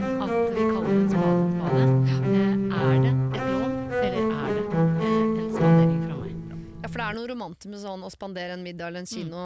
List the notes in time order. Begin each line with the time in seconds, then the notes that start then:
0.00 C4
0.26 A#3
0.55 A3
0.85 G3
1.13 F3
1.67 C3
2.23 G3
2.77 C3
3.37 C4
3.90 B3
4.14 A3
4.46 G#3
4.72 E3
4.99 A3
5.59 E3